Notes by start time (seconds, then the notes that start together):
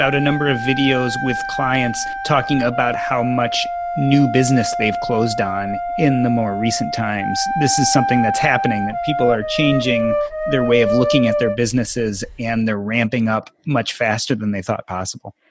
0.00 G5
2.66 F5
7.15 G5
8.91 F5
9.38 D#5
9.83 D5
10.29 D#5
10.70 D5